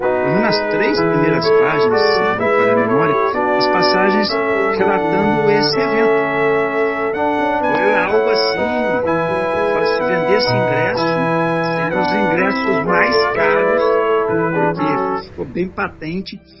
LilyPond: <<
  \new Staff \with { instrumentName = "trumpet" } { \time 4/4 \tempo 4 = 126 b'2. cis''4 | d''4 e''8. d''16 cis''4 d''4~ | d''4 e''4 fis''2 | e''2. fis''4 |
gis''4 fis''2 gis''4~ | gis''4 fis''2 gis''4~ | gis''4 fis''4 e''4 d''4 | e''8 d''8 cis''4 b'4 a'4 | }
  \new Staff \with { instrumentName = "horn" } { \time 4/4 fis'4 gis'2 a'4~ | a'4 b'4 a'8 g'8 fis'4~ | fis'4 a'2.~ | a'1 |
b'4 cis''4 b'2~ | b'1~ | b'2~ b'8 a'8 gis'8 a'8 | b'4. a'4 gis'8 fis'4 | }
  \new Staff \with { instrumentName = "trombone" } { \time 4/4 dis'2 e'2 | fis'4 e'2 d'4~ | d'4 cis'4 d'2 | cis'2. d'4~ |
d'4 e'4 dis'4 e'4~ | e'2 dis'4 e'4~ | e'4 d'4 e'4 f'4 | e'2~ e'8 d'8 cis'4 | }
  \new Staff \with { instrumentName = "tuba" } { \time 4/4 b4 gis4 e4 a4 | gis8 fis8 gis4 a4 b4~ | b4 a8 g8 fis8 e8 d4 | a2. d'8 cis'8 |
b4 a4 b4 e8 fis8 | gis8 a8 b4 b,4 e4~ | e4 b4 c'4 b8 a8 | gis4 a4 e4 fis4 | }
>>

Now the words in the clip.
pelo menos nas três primeiras páginas, se não me falha a memória, as passagens relatando esse evento. Foi algo assim, se vendesse ingresso, seriam os ingressos mais caros, porque ficou bem patente,